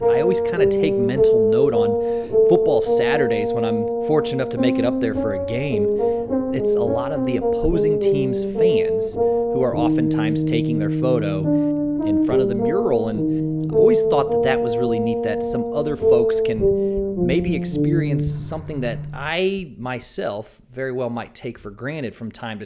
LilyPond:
\new Staff \with { instrumentName = "tuba" } { \time 4/4 \tempo 4 = 105 ais4 g4 a4 ais4 | a4 ais2. | c'4 cis'4 gis8 ais8 c'8 gis8 | cis'8 c'8 ais8 gis8 g4 a4 |
ais4 dis2. | d'4 dis'8 g8 ais4 dis4 | a4 ais2. | a4 g4 f4 d4 | }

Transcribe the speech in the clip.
I always kind of take mental note on football Saturdays when I'm fortunate enough to make it up there for a game it's a lot of the opposing team's fans who are oftentimes taking their photo in front of the mural. And I've always thought that that was really neat that some other folks can maybe experience something that I myself very well might take for granted from time to